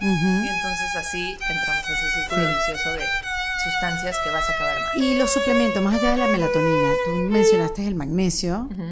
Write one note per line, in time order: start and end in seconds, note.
0.00 1.36 G#5
1.40 1.83 G5
1.83 2.28 F#5
2.29 2.74 E5
2.74 2.96 F#5
2.99 3.22 G5
3.22 4.11 F#5
4.11 5.00 E5
5.00 5.90 C#5
5.92 6.14 D5
6.17 6.38 C#5
6.38 7.29 B4
7.30 7.75 A4